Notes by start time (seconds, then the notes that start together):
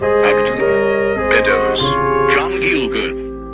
0.00 G#3 G#4 C5 D#5
0.57 G3 A#4 C#5
1.16 G#3 G#4 C5
1.48 F#4
1.78 C#3 F4 G#4 C#5